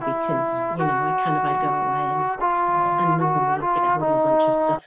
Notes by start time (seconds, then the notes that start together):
0.00 E4
0.79 F#4
2.40 F4
3.20 F#4
3.61 F4
3.99 D#4